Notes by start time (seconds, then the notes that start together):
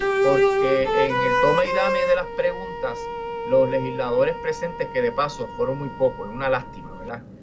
0.00 G4
0.84 A4
1.09 B4
1.65 C5
2.20 A#4